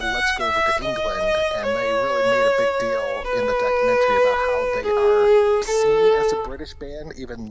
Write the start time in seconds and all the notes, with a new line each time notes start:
0.00 F#5
0.39 E5
0.81 D#5
1.63 C#5
3.24 B4
4.82 G#4
5.66 A4